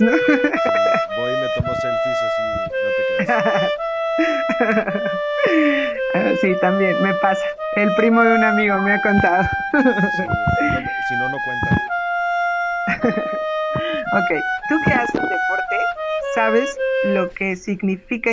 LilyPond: \new Staff \with { instrumentName = "clarinet" } { \time 4/4 \tempo 4 = 111 b'4 e''4 dis''4 e''4~ | e''4 c''4 d''4 e''4~ | e''4 d''2 c''4 | d''2 dis''4 f''4 |
g''2 gis''4 f''4 | g''4 gis''4 f''2 | dis''2 f''8 fis''8 gis''4 | fis''4 f''8 dis''8 cis''4 c''4 | }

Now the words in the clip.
¿no? sí, voy y me tomo selfies así, no te creas. Ah, sí, también me pasa. El primo de un amigo me ha contado. sí, si no, no cuenta. ok, tú que haces deporte, sabes lo que significa